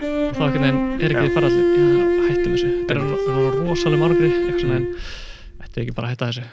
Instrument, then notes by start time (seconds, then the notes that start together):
viola
0.00 D4
0.33 C4
0.99 F4
2.98 G4
3.65 F4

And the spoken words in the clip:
og þá er ekki því fara allir já, hættum þessu, þetta er Einmitt. nú- nú rosalegum árangri eitthvað svona Mhm. en ættu ekki bara að hætta þessu.